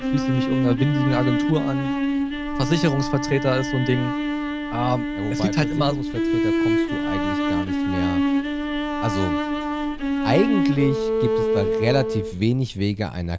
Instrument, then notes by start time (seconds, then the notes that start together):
viola
0.00 C4
0.77 D4
1.53 C#4
2.30 D4
6.14 E4
6.88 D4
7.67 C#4
8.43 D4
9.99 C#4
10.77 A3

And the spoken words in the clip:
schließe ich mich irgendeiner windigen Agentur an. Versicherungsvertreter ist so ein Ding. Ähm, ja, wobei es liegt halt Versicherungsvertreter immer, kommst du eigentlich gar nicht mehr. Also eigentlich gibt es da relativ wenig Wege einer